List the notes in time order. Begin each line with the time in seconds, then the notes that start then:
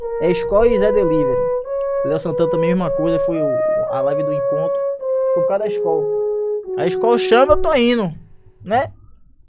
0.00 A#4
0.54 B4
1.64 C#5
2.22 B4
2.79 C#5
3.33 D#5
3.87 C#5
4.99 C5
5.56 G#4
6.64 F#4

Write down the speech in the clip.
É escola e Zé Delivery. Léo Santana também, mesma coisa, foi o, a live do encontro. Foi por causa da escola. A escola chama, eu tô indo, né?